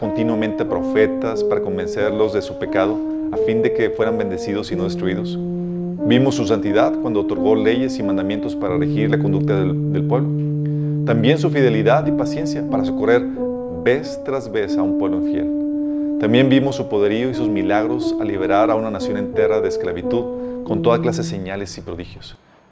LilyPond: \new Staff \with { instrumentName = "tuba" } { \time 4/4 \tempo 4 = 90 dis'4 c'4 gis4 cis'4 | dis'4 a4 ais4 f4~ | f4 d'4 dis'4 c'4 | d'4 d2.~ |
d2 d'4 c'4 | b4 cis'4 d'2~ | d'4 cis'4 dis'4 e'8 dis'8 | cis'8 b8 a4 b4 e4 | }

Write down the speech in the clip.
continuamente profetas para convencerlos de su pecado a fin de que fueran bendecidos y no destruidos. Vimos su santidad cuando otorgó leyes y mandamientos para regir la conducta del, pueblo. También su fidelidad y paciencia para socorrer vez tras vez a un pueblo infiel. También vimos su poderío y sus milagros al liberar a una nación entera de esclavitud con toda clase de señales y prodigios.